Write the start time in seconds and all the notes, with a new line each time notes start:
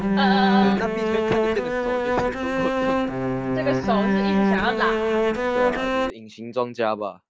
0.00 G3
0.80 A3
1.56 B3
2.33 C4
3.08 C3
3.83 G3
4.60 A3
5.35 B3
5.75 C4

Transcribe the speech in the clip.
呃呃呃。对，那币圈看得见的手就是 中国政府。这个手是一直想要拉。对啊，就是隐形庄家吧。